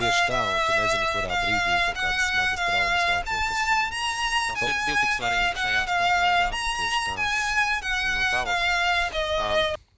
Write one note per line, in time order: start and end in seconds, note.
0.00 0.30 F5
0.30 1.28 E5
1.29 1.94 F5
1.95 2.57 F#5
2.57 3.22 F5
3.25 3.91 A5
3.91 4.55 A#5
4.55 5.20 G#5
5.21 5.54 F5
5.55 5.86 F#5
5.86 6.51 F5
6.51 7.16 A#5
7.16 7.81 G#5
7.81 8.45 F#5
8.45 9.10 F5
9.12 9.76 D#5